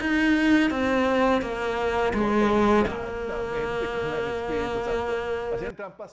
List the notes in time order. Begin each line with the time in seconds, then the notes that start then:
0.00 D#4
0.70 C4
1.41 A#3
2.13 G#3
2.87 A#3